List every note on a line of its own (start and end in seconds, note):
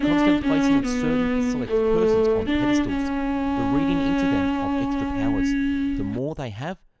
0.00 0.41 D4
0.42 0.83 C#4
0.83 1.66 B3
1.69 2.46 A3
2.46 2.87 D4
2.87 6.18 C#4